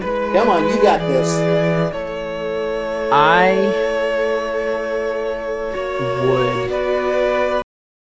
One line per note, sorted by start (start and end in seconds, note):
0.00 0.96 G#3
0.00 5.71 E4
0.00 0.95 B4
0.00 0.97 B4
0.96 1.92 E3
0.96 1.92 G#4
0.96 1.92 D5
1.92 5.73 A3
1.92 5.73 A4
1.92 6.68 C#5
5.71 6.68 A#3
5.71 7.62 F#4
5.71 6.68 C#5
6.68 7.62 B3
6.68 7.62 B4
6.68 7.62 D5